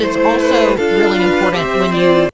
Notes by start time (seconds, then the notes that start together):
0.00 A3 E4 C5
0.37 B4
0.76 D4 F4 A4 F5
1.17 B4
1.51 C4 G4 C5 E5
1.92 F4 D5